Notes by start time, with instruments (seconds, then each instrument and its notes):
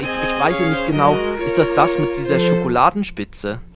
0.00 cello C4, viola G#4, violin D#5 G#5
0.48 cello C#4, violin C#5 F5
0.71 violin C5
0.90 cello F#3, viola F#4, violin A#4 D#5
1.16 cello G#3
1.36 cello A#3, viola F4, violin C#5
2.23 cello F3, violin C5
2.30 violin A4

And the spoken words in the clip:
Ich, ich weiß eben nicht genau. Ist das das mit dieser Schokoladenspitze?